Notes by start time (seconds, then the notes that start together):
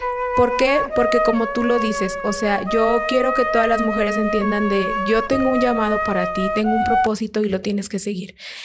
0.00 B4
0.65 C#5
0.89 D#5
1.33 C#5
2.65 D#5
4.40 C#5
5.29 D#5
6.63 F#5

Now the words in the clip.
¿por qué? Porque como tú lo dices, o sea, yo quiero que todas las mujeres entiendan de yo tengo un llamado para ti, tengo un propósito y lo tienes que seguir.